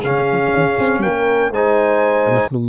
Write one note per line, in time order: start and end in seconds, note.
0.00 0.52 C#3
0.00 1.53 C#4
0.00 0.98 G#4
0.00 1.01 F5
0.53 0.77 C#4
0.78 1.03 C4
1.01 1.50 A#3
1.01 1.51 A#4
1.01 1.51 G5
1.50 2.48 G#3
1.50 2.48 D#4
1.50 2.48 C5
1.50 2.48 G#5